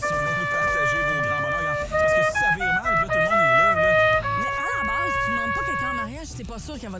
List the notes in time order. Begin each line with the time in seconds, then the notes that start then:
0.01 D5
1.90 D#5
2.33 G#5
2.59 F#5
2.84 E5
3.08 D#5
3.29 E5
3.75 D#5
4.22 C#5